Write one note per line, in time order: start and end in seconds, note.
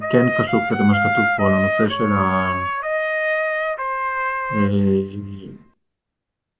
0.00 0.47 D#5
0.47 0.71 F5
0.71 0.93 F#5
0.93 1.39 F5
1.39 1.86 D#5
1.89 2.82 C#5
2.82 3.77 D#5
3.77 4.73 C5